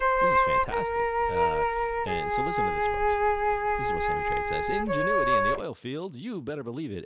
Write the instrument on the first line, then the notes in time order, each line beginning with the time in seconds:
flute
0.00 C5
0.70 A#4
2.06 G#4
4.87 C#5